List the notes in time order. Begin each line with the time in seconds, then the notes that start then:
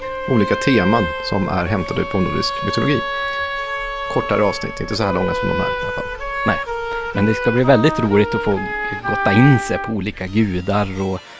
0.00 C5
1.65 C#5
4.99 B4
6.19 C#5
6.66 A#4
7.14 B4
7.62 D#4
8.09 A#4
8.55 G#4
9.03 G4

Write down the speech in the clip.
olika teman som är hämtade ur fornnordisk mytologi. Kortare avsnitt, inte så här långa som de här i alla fall. Nej, men det ska bli väldigt roligt att få gotta in sig på olika gudar och